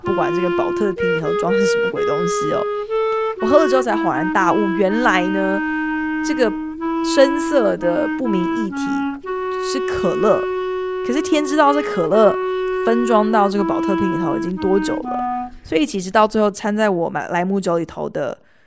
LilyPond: \new Staff \with { instrumentName = "clarinet" } { \time 4/4 \tempo 4 = 124 f'2 ais'8 gis'8 ais'4 | gis'2 a'4 fis'4 | e'8 dis'8 e'4 dis'2~ | dis'2 e'2 |
dis'4 e'4 cis'4 fis'4~ | fis'1 | gis'4 fis'2. | e'2 dis'4 b4 | }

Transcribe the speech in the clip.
不管这个宝特瓶里头装的是什么鬼东西哦，我喝了之后才恍然大悟，原来呢，这个深色的不明液体是可乐。可是天知道这可乐分装到这个保特瓶里头已经多久了。所以其实到最后掺在我买莱姆酒里头的，